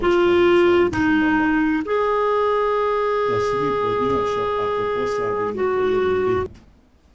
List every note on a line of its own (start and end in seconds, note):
0.01 0.90 F4
0.90 1.83 D#4
1.85 5.54 G#4
5.54 6.46 F#4